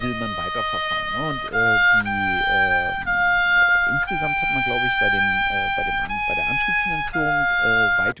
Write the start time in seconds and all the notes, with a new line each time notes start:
0.00 D#5
1.52 F5
2.04 G5
3.06 F5
4.06 G5
6.08 G#5
7.12 F5